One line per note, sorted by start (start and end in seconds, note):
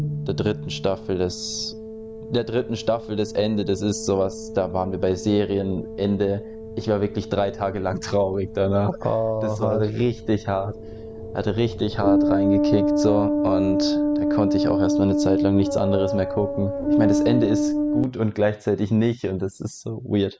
0.00 12.00 A3
12.02 15.62 D4
15.62 16.82 C#4
16.83 18.03 D4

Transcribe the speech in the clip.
der dritten Staffel, das, der dritten Staffel, das Ende, das ist sowas, da waren wir bei Serienende. Ich war wirklich drei Tage lang traurig danach. Oh, Das war richtig hart. Hat richtig hart reingekickt so und da konnte ich auch erstmal eine Zeit lang nichts anderes mehr gucken. Ich meine, das Ende ist gut und gleichzeitig nicht und das ist so weird.